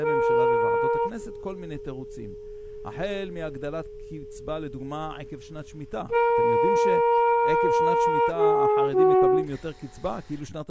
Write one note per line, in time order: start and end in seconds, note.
0.00 1.11 A#4
1.11 6.10 G#4
6.10 8.32 A#4
8.34 8.89 G#4
8.89 9.45 F#4